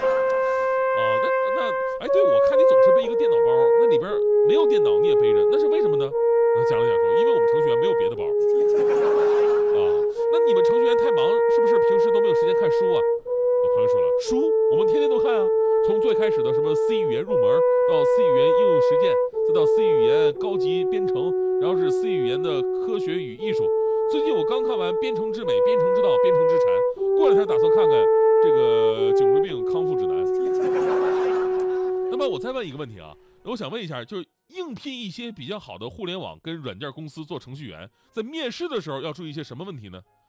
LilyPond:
\new Staff \with { instrumentName = "horn" } { \time 4/4 \tempo 4 = 59 c''2 cis''8 c''8 ais'4 | gis'2 ais'2 | gis'2 ais'2~ | ais'4 b'4 a'2~ |
a'4 b'2 a'4 | fis'2. a'4~ | a'4 b'4. g'8 a'4~ | a'8 g'8 fis'2. | }